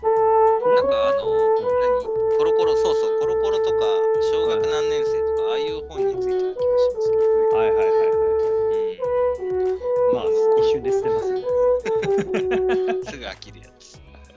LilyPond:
\new Staff \with { instrumentName = "horn" } { \time 4/4 \tempo 4 = 147 a'4. b'8 cis''4 a'4 | b'4 a'2.~ | a'1~ | a'2~ a'8 g'8 fis'4 |
b'4 a'2.~ | a'2 b'4 fis'4 | b'4 a'4. g'8 a'8 fis'8 | b'4 a'8 g'8 fis'2 | }